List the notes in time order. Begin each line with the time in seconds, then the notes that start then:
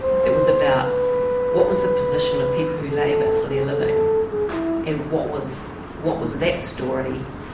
0.00 C5
0.81 B4
2.87 A4
3.47 G#4
3.69 A4
4.29 G#4
4.48 E4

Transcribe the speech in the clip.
It was about what was the position of people who labour for their living, and what was what was that story,